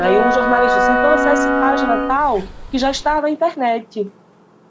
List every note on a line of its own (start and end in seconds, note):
0.00 2.15 B3
0.00 1.08 B3
0.00 2.18 F#4
0.00 2.14 D#5
1.10 2.17 C#4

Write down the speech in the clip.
Aí o jornalista disse, então acesse página tal que já está na internet.